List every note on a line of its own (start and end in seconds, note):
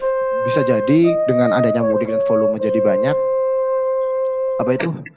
0.00 1.02 C5
1.03 1.79 D#5
1.79 1.91 C#5
1.91 2.04 C5
2.05 2.56 C#5
2.58 4.87 C5